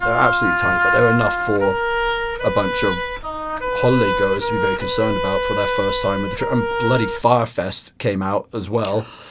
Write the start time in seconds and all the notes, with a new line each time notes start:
0.00 F4
1.59 A#4
2.38 B4
3.23 D#4
3.60 B4
4.40 A#4
4.79 B4
6.38 A#4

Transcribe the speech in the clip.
They're absolutely tiny, but they were enough for a bunch of holiday goers to be very concerned about for their first time with the trip. And bloody Fyre Fest came out as well,